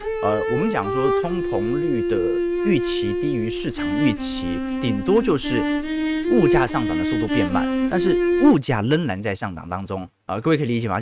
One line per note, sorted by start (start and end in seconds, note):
0.00 0.83 A4
0.83 1.24 G4
1.25 3.75 F4
3.76 4.16 D4
4.16 5.41 C4
5.43 5.83 D4
5.83 6.24 D#4
6.24 6.66 F4
6.69 7.28 D#4
7.28 7.48 D4
7.48 7.90 C4
7.91 8.53 F4